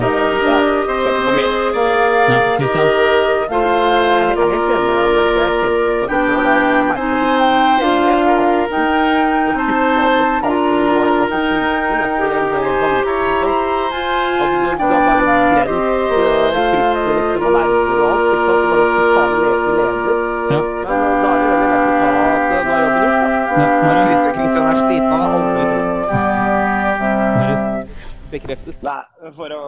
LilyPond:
<<
  \new Staff \with { instrumentName = "flute" } { \time 4/4 \tempo 4 = 69 dis''2 f''4 dis''4 | f''4 d''2 g''4 | gis''8 g''8 f''4 g''4 a''4 | ais''4 g''4. gis''8 ais''4 |
gis''4 g''8 f''8 dis''4 f''8 dis''8 | d''1 | f''2 e''4 f''4 | e''4 d''2 e''4 | }
  \new Staff \with { instrumentName = "oboe" } { \time 4/4 ais'4 c''4 d''4 ais'4 | c''4 ais'2 g'4 | c''4. ais'4. c''4 | ais'2~ ais'8 c''8 cis''8 c''8~ |
c''4 d''4 c''2 | ais'1 | g'1~ | g'4 a'4 g'2 | }
  \new Staff \with { instrumentName = "clarinet" } { \time 4/4 g'4. gis'4. g'4 | f'2. d'4 | dis'4 f'4 dis'2 | f'4 dis'4 g'2 |
f'4 d'4 g'4 f'4~ | f'1 | d'2 c'4 d'4 | c'2 b4 g4 | }
  \new Staff \with { instrumentName = "bassoon" } { \time 4/4 dis'8 d'8 c'4 ais4 dis4 | a4 ais2 b4 | c'4 d'4 dis'4 c'4 | d'4 dis'2 e'4 |
f'4 b4 c'8 ais8 a4 | ais1 | b2 c'4 b4 | c'4 f4 g4 c4 | }
>>